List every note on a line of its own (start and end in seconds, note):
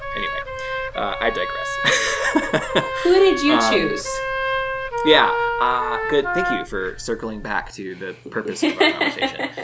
0.00 0.44 C#5
0.45 0.90 C5
0.93 2.67 C#5
2.67 3.11 C5
3.13 4.02 C#5
4.03 4.91 C5
4.91 5.79 A#4
5.79 6.22 A4
6.22 6.67 F4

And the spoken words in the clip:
Anyway, uh, I digress. Who did you Um, choose? yeah, uh, good. Thank you for circling back to the purpose of our conversation.